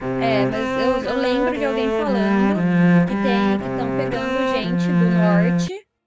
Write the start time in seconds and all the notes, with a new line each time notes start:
0.00 C3
0.52 C4
1.05 B3
1.55 A3
2.06 G3
2.56 F3
3.09 G3
3.59 C3
4.14 C4
4.63 F3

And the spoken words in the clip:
É, mas eu, eu lembro de alguém falando que tem que estão pegando gente do norte